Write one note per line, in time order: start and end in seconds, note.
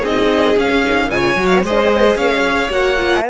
0.00 0.56 C4
0.00 0.57 D#4
0.00 1.06 G#4
0.00 0.58 D#5
0.57 0.83 C#4
0.57 1.10 C#4
0.57 1.10 F5
0.84 1.10 D#4
1.10 1.36 C#3
1.10 1.37 F4
1.10 1.65 C#5
1.10 1.46 G#5
1.36 1.62 F#3
1.36 1.64 F#4
1.46 1.59 F5
1.62 2.15 G#3
1.62 2.70 G#4
1.62 2.17 C5
1.62 2.17 D#5
2.15 2.69 C#4
2.15 3.22 C#5
2.15 2.70 F5
2.69 3.22 A#3
2.69 2.96 F#4
2.69 3.22 F#5
2.97 3.22 F4